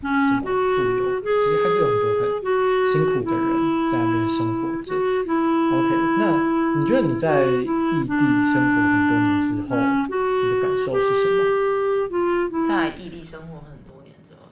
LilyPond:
\new Staff \with { instrumentName = "clarinet" } { \time 4/4 \tempo 4 = 149 cis'4 fis'2 gis'4~ | gis'2 fis'2 | e'1 | fis'4 e'2.~ |
e'2 fis'4 e'4 | d'1 | cis'4 fis'2 g'4~ | g'2 f'4 e'4 | }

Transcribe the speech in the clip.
这么富有，其实还是有很多很辛苦的人在那边生活着。OK，那你觉得你在异地生活很多年之后，你的感受是什么？在异地生活很多年之后。